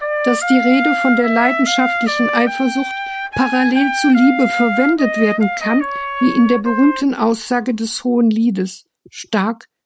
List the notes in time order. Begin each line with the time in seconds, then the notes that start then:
0.00 D5
0.41 F5
1.23 E5
1.64 F5
2.06 D5
2.46 G5
3.31 G#5
3.74 G5
4.14 F5
4.98 D#5
5.40 F5
5.60 D#5
5.80 C#5
6.64 C5